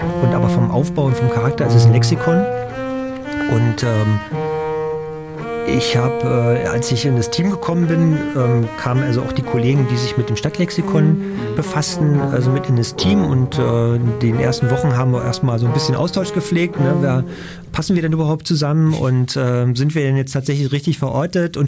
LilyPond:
\new Staff \with { instrumentName = "double bass" } { \time 4/4 \tempo 4 = 111 f2 ais4 ais,4 | b4 c'4 d'4 dis'4 | dis2 ais2~ | ais2~ ais8 c'8 d'8 ais8 |
dis'8 d'8 c'8 ais8 gis2 | g4 gis8 fis8 f8 cis8 fis4 | fis,4 dis4 gis8 ais8 b4 | fis4 dis4 gis4 f4 | }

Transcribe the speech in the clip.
Und aber vom Aufbau und vom Charakter ist es ein Lexikon. Und ähm, ich habe, äh, als ich in das Team gekommen bin, ähm, kamen also auch die Kollegen, die sich mit dem Stadtlexikon mhm. befassten, also mit in das Team und äh, in den ersten Wochen haben wir erstmal so ein bisschen Austausch gepflegt. Ne? Wer, passen wir denn überhaupt zusammen und äh, sind wir denn jetzt tatsächlich richtig verortet und